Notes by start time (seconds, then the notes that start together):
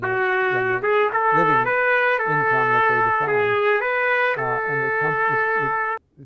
0.02 F#4
0.82 G#4
1.12 A4
1.65 B4
2.18 A4
3.27 G#4
3.81 B4
4.36 A4